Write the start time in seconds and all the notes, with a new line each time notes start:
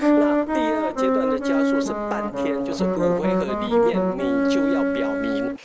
0.00 D4
0.46 D#4
0.95 C4
1.39 C#4
1.85 G#3
2.31 C#3
2.78 F#3
2.97 F3
3.22 F#3
3.46 G#3
3.69 A#3
3.92 F#3
4.16 C#4